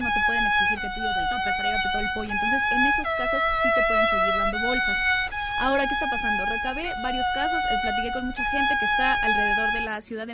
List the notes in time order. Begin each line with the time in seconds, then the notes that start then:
0.00 G#5
0.76 F#5
2.28 G#5
3.04 E5
4.52 F#5
5.31 G#5
6.84 F#5
8.36 G#5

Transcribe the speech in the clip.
No te pueden exigir que tú lleves el topper para llevarte todo el pollo. Entonces, en esos casos sí te pueden seguir dando bolsas. Ahora, ¿qué está pasando? Recabé varios casos, eh, platiqué con mucha gente que está alrededor de la Ciudad de